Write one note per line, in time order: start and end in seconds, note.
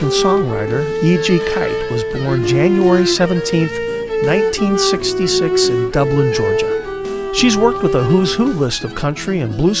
0.00 0.45 G4
0.48 2.27 A4
2.27 3.18 F4
3.20 4.08 A#4
4.08 4.54 A4
4.56 4.99 G4
4.99 5.90 F#4
5.92 6.83 A4
6.84 8.66 G4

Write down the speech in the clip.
and songwriter E.G. Kight was born January 17, 1966, in Dublin, Georgia. She's worked with a who's who list of country and blues